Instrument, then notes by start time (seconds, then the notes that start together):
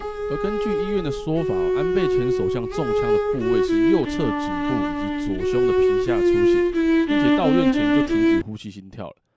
viola
0.00 G#4
1.36 F#4
2.70 G#4
3.40 F#4
3.68 E4
4.05 D4
5.39 F#4
6.05 F4
6.74 E4
7.07 D4
7.41 C4
7.73 D4
8.09 E4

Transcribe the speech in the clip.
而根据医院的说法，安倍前首相中枪的部位是右侧颈部以及左胸的皮下出血，并且到院前就停止呼吸心跳了。